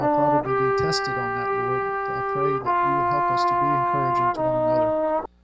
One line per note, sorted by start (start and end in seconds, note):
0.00 0.43 D4
0.44 2.61 G4
2.65 4.36 F4
4.36 5.23 D#4